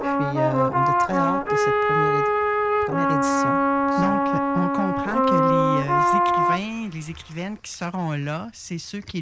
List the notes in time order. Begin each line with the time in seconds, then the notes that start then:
0.00 C#4
0.35 D#4
0.53 C4
0.72 F4
1.09 C#4
1.46 G#4
2.90 C#4
5.13 C4
5.86 F4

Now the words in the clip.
Puis, on a très hâte de cette première, première édition. Donc, on comprend que les euh, écrivains, les écrivaines qui seront là, c'est ceux qui